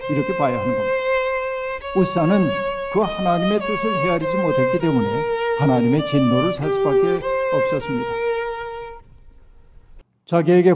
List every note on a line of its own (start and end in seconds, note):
0.00 1.80 C5
1.80 3.00 C#5
3.03 3.60 D#5
3.60 4.20 C#5
4.20 4.79 C5
4.79 5.97 A#4
5.97 6.57 D5
6.62 7.21 G4
7.21 7.79 C5
7.79 8.99 A#4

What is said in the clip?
이렇게 봐야 하는 겁니다. 우사는 그 하나님의 뜻을 헤아리지 못했기 때문에 하나님의 진노를 살 수밖에 없었습니다. 자기에게